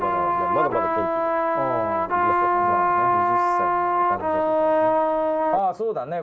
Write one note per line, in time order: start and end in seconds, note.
0.00 0.70 F4
0.71 2.09 E4
2.09 4.19 F4
4.19 5.59 D#4